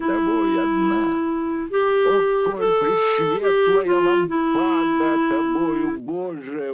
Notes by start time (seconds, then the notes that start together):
0.00 E4
1.70 G4
2.58 A4
3.41 G4
3.85 F4
4.27 E4